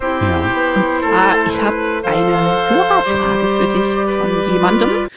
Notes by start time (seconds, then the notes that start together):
0.00 C4 E4 G4 C5
0.53 B3
1.01 A3 A4
1.53 B4
2.03 F3 A4 C5 F5
3.04 G3 G4 D5
4.06 B4
4.57 F4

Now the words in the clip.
Ja. Und zwar, ich habe eine Hörerfrage für dich von jemandem.